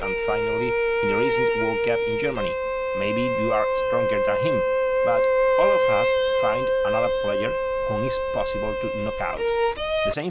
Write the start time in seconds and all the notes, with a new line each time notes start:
0.00 A#4
2.34 C5
9.36 A#4
9.77 D#5